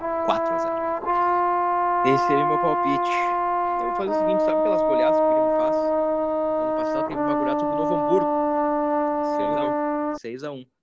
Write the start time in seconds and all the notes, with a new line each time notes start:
0.00 E4
1.04 F4
4.05 D#4
7.13 D4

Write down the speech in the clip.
4 a 0 Esse aí é o meu palpite. Eu vou fazer o seguinte: sabe aquelas goleadas que o Grêmio faz? Ano passado teve uma goleada sobre o Novo Hamburgo. Esse 6 ano vai... 6 a 1